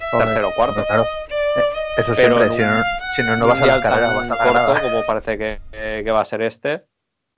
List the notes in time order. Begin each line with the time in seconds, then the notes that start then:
0.00 E5
0.40 D#5
1.30 D5
1.73 D#5
2.58 F5
3.00 F#5
3.43 F5
3.87 F#5
4.32 F5
4.74 D#5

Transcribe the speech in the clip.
hombre, Tercero o cuarto. hombre, claro. Eh, Eso Pero siempre, si un no, si no, no vas a carreras, tan vas a la corto grada. como parece que, que va a ser este.